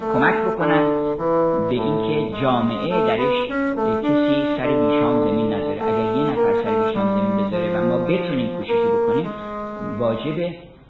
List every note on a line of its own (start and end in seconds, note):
0.00 0.56 A3
0.58 1.16 D3
1.17 1.74 E3
1.74 2.31 A2
2.31 2.88 G#3
2.89 3.16 A3
3.16 3.45 B3
3.48 3.75 C#4
3.75 4.01 A3
4.01 4.59 D4
4.61 5.76 D3
5.78 6.34 A3
6.34 6.63 A#3
6.64 6.93 A3
6.93 7.51 G3
7.51 8.66 F3
8.67 9.22 A#3
9.22 10.38 G#3